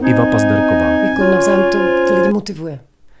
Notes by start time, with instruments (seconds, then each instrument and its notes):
0.00 tuba C4, clarinet D#4 G#5, horn D#5
1.16 tuba C#4, clarinet F4, horn C#5
1.76 horn C5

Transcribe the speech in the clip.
Iva Pazderková. Jako navzájem to ty lidi motivuje.